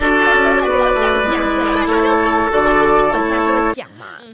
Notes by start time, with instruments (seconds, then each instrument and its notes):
0.00 bassoon D4, clarinet F#4, oboe A4, flute D5
0.33 bassoon C#4
0.63 bassoon B3, oboe B4
0.94 bassoon A3
1.23 bassoon G#3, clarinet E4
1.86 bassoon A3, oboe A4, flute C#5
2.50 bassoon D3, clarinet F#4, flute D5
3.11 bassoon A3, clarinet E4, flute C#5